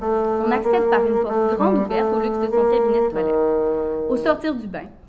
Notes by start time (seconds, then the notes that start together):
0.00 A3
0.62 A#3
1.28 A3
1.57 G3
1.88 A3
2.50 A#3
3.11 D#3